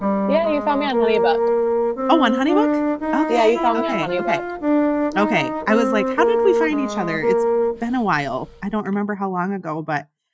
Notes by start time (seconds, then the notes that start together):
0.00 G3
0.42 G#3
0.90 A#3
1.95 C4
2.45 D4
3.00 D#4
3.54 E4
4.07 F4
4.60 D4
5.13 D#4
5.66 C4
6.16 A#3
6.69 G#3
7.21 A#3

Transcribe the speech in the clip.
Yeah, you found me on Honeybook. Oh, on Honeybook? Okay. Yeah, you found okay. me on Honeybook. Okay. Okay. I was like, how did we find each other? It's been a while. I don't remember how long ago, but